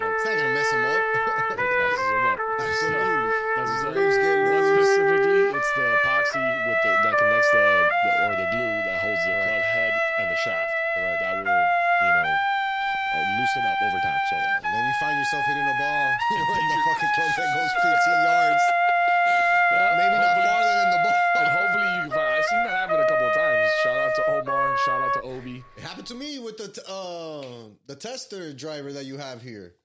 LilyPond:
\new Staff \with { instrumentName = "trumpet" } { \time 4/4 \tempo 4 = 76 a'2 b'8 c''8 a'4~ | a'4 g'2 d''4 | e''4 d''4 f''8 e''4.~ | e''2~ e''8 f''4 g''8~ |
g''2~ g''8 gis''4.~ | gis''8 ais''4 gis''8 fis''8 f''4.~ | f''1 | dis''8 f''16 fis''16 dis''2 cis''4 | }